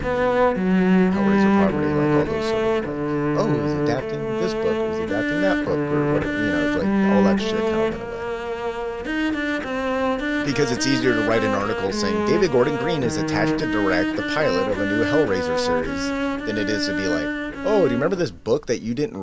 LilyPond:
\new Staff \with { instrumentName = "cello" } { \time 4/4 \tempo 4 = 106 b4 fis4 g4 d4 | a4 d2 a4~ | a4 d'4 d4 d'4 | g4 a4 ais2 |
dis'8 d'8 c'4 d'8 ais8 dis'8 d'8 | c'8 ais8 gis4 ais4 dis4 | dis'4 d'8 c'8 d'4 b4 | cis'4 d'2 cis'4 | }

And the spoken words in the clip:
new Hellraiser property, like all those sort of like, oh, he's adapting this book or he's adapting that book or whatever. You know, it's like all that shit kind of went away because it's easier to write an article saying David Gordon Green is attached to direct the pilot of a new Hellraiser series than it is to be like, oh, do you remember this book that you didn't